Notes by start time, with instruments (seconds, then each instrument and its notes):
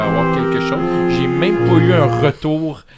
0.00 double bass E3, clarinet C4, viola G4, trumpet C5
0.38 trumpet A#4
0.78 double bass F3, viola F4, trumpet G#4
1.56 double bass A#2, clarinet C#4
1.95 clarinet A#3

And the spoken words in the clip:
avoir quelque chose. J'ai même pas eu un retour.